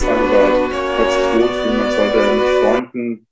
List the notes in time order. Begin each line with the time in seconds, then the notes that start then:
0.00 B3 D4 F#4 B4
0.71 A#3 C#4 C#5
1.39 B3 D5
2.11 F#4 B4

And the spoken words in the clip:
sein oder halt dort sich wohlfühlen. Man sollte mit Freunden